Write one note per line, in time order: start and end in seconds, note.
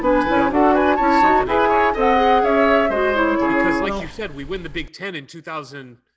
0.00 0.24 B3
0.00 0.25 D4
0.00 0.51 B4
0.00 0.51 G#5
0.25 0.50 C#4
0.25 0.49 E4
0.50 0.98 D4
0.50 0.98 F#4
0.50 0.74 A4
0.50 0.74 F#5
0.74 0.95 B4
0.74 0.96 G#5
0.95 1.21 C#4
0.95 1.22 E4
0.95 1.43 C#5
0.95 1.44 A5
1.21 1.45 D#4
1.21 1.47 F#4
1.47 1.95 E4
1.47 1.94 G#4
1.47 1.68 B4
1.47 1.96 G#5
1.68 1.92 C#5
1.94 2.42 C4
1.94 2.16 A4
1.94 2.42 D#5
1.94 2.44 F#5
2.16 2.88 G#4
2.42 2.89 C#4
2.42 2.89 C#5
2.42 2.91 E5
2.89 3.37 G#3
2.89 3.14 F#4
2.89 3.37 C5
2.89 3.15 D#5
3.14 3.86 E4
3.14 3.87 C#5
3.40 3.88 C#3
3.40 3.88 G#4